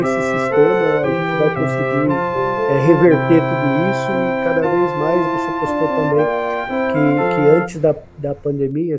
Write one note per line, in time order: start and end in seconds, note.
0.00 0.50 C4
0.00 0.50 G4
0.00 1.27 C5
0.00 0.52 E5
0.50 1.01 A3
0.50 1.01 A4
0.50 1.04 F#5
1.03 1.54 E3
1.03 2.06 G4
1.03 1.55 G5
1.27 1.53 B4
1.55 2.05 C3
1.55 5.65 C5
1.55 2.06 E5
2.05 2.31 F3
2.05 3.10 F4
2.05 3.09 A5
2.33 2.56 G3
2.56 2.81 A3
2.84 3.06 F3
3.06 4.08 C3
3.06 4.63 E4
3.06 4.62 G5
4.11 4.62 C4
4.62 6.68 F4
4.62 5.11 F4
4.62 6.15 A5
5.11 5.62 E4
5.65 5.87 D4
5.65 6.68 D5
5.87 6.13 C4
6.14 6.66 A#3
6.14 6.94 G5
6.68 7.19 C4
6.68 7.17 E4
6.68 7.71 C5
6.94 7.71 F5
7.17 7.70 F3
7.17 7.68 A4